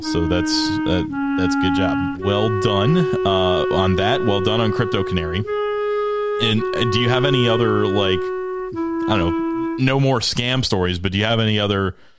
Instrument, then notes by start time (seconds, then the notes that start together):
clarinet
0.00 D#4
1.08 C#4
2.18 F#4
5.43 G#4
6.56 F#4
8.72 E4